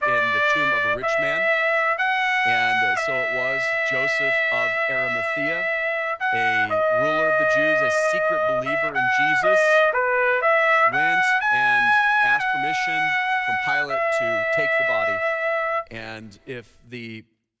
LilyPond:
\new Staff \with { instrumentName = "trumpet" } { \time 4/4 \tempo 4 = 121 d''2 e''2 | fis''2 e''2~ | e''1~ | e''8 fis''4 dis''2~ dis''8~ |
dis''4. e''8 fis''4 dis''4 | b'4 e''4 fis''4 gis''4~ | gis''4 fis''2. | e''1 | }